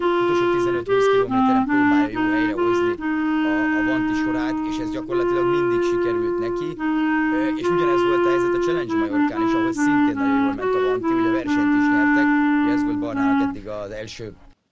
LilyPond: \new Staff \with { instrumentName = "clarinet" } { \time 4/4 \tempo 4 = 142 f'2 g'4 c'4 | d'4 dis'4 f'4 dis'4~ | dis'1 | f'1 |
dis'2 f'2~ | f'4 e'8 d'8 e'4 d'4 | cis'4 fis'4 e'4 d'4~ | d'2. cis'4 | }